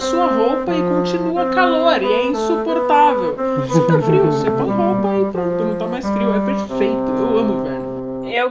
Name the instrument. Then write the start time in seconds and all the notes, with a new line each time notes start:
bassoon
0.00 C4
0.66 F3
1.35 C4
2.01 B3
2.32 A3
2.65 B3
3.36 C4
3.67 B3
4.00 A3
4.66 G3
5.33 F3
6.02 G3
6.67 C3